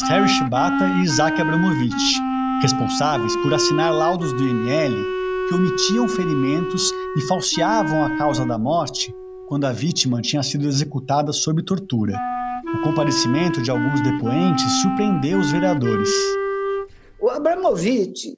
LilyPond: \new Staff \with { instrumentName = "clarinet" } { \time 4/4 \tempo 4 = 114 c'4 cis'4 dis'4. cis'8 | c'2 f'2 | fis'1~ | fis'2~ fis'16 dis'4.~ dis'16~ |
dis'16 fis'2.~ fis'8.~ | fis'2. b4 | e'2 d'4 c'4~ | c'4 d'4 g'2 | }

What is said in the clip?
Harry Shibata e Isaac Abramovich, responsáveis por assinar laudos do IML que omitiam ferimentos e falseavam a causa da morte quando a vítima tinha sido executada sob tortura. O comparecimento de alguns depoentes surpreendeu os vereadores. O Abramovich